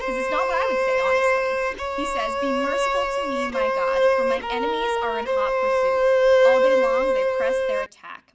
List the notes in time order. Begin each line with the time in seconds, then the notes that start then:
0.00 C5
1.78 C#5
3.52 C5
4.41 A#4
5.25 C5